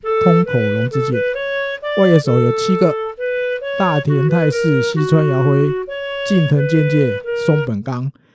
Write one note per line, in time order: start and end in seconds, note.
0.03 0.45 A4
0.45 0.90 B4
0.91 1.12 A4
1.12 1.34 B4
1.34 1.79 C#5
1.81 2.24 D5
2.24 3.14 A4
3.17 3.61 B4
3.61 4.06 C#5
4.06 4.29 F#4
4.29 4.51 B4
4.51 4.94 A#4
4.94 5.85 F#4
5.86 6.54 C#5
6.55 7.22 B4
7.23 7.68 A#4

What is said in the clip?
通口龙之介。外野手有七个：大田泰示、西川遥辉、近藤健介、松本刚、